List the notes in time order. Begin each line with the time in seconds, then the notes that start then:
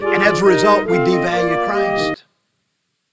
0.00 G3 F4 G#4 D5
0.24 F3
0.41 G3 D#4 A#4 D#5
0.84 A3 C4 F4 F5
1.11 D#5
1.29 A#3 D5
1.71 G3 G4 D#5
1.96 D#3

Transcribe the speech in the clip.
And as a result, we devalue Christ.